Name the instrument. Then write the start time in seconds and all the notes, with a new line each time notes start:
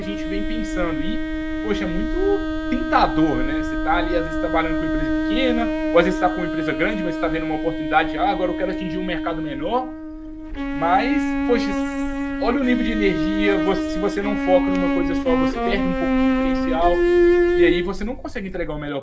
viola
0.00 D#4
10.55 C#4
12.61 D#4
14.22 C#4
15.25 C4
15.54 A#3
15.75 C4
16.82 F4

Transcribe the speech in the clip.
a gente vem pensando. E poxa, é muito tentador, né? Você está ali, às vezes, trabalhando com empresa pequena, ou às vezes está com uma empresa grande, mas está vendo uma oportunidade, ah, agora eu quero atingir um mercado menor. Mas, poxa, olha o nível de energia, você, se você não foca numa coisa só, você perde um pouco de diferencial, e aí você não consegue entregar o melhor